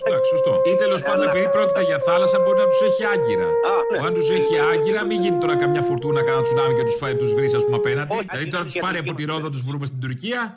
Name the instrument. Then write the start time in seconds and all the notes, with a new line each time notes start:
horn
0.00 C5
1.00 C#5
2.00 C5
3.00 A#4
4.00 A4
5.00 F4
6.00 A#4
7.03 G#4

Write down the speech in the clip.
Εντάξει, σωστό. Ή τέλος πάντων, επειδή πρόκειται για θάλασσα, μπορεί να τους έχει άγκυρα. ναι. Αν τους έχει άγκυρα, μην γίνει τώρα καμιά φουρτούνα, κανένα τσουνάμι και τους τους βρεις, ας πούμε, απέναντι. Δηλαδή τώρα τους πάρει από τη Ρόδο, τους βρούμε στην Τουρκία.